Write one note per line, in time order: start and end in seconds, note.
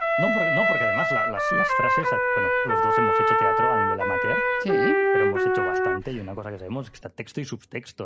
0.00 1.33 E5
1.35 1.69 D5
1.69 2.02 C5
2.03 2.68 B4
2.68 3.99 A4
3.99 4.65 B4
4.68 5.34 G4
5.34 6.01 F#4